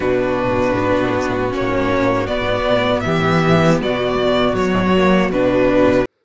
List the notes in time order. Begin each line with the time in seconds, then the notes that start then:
0.00 B2 D4 F#4 B4
0.78 B3
1.50 A#3 C#4 C#5
2.27 B3 D5
3.00 E3 G4 E5
3.81 B2 F#4 D5
4.53 F#3 C#5
4.96 A#3
5.30 B2 D4 B4